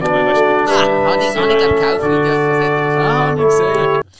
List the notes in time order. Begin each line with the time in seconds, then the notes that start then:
0.00 B3 D4 F#4 D5
0.32 A3
0.66 G3 B4 E5
1.33 A3 C#4 A4
2.01 D3 F#4 D5
3.37 A3 E4 C#5
3.71 G4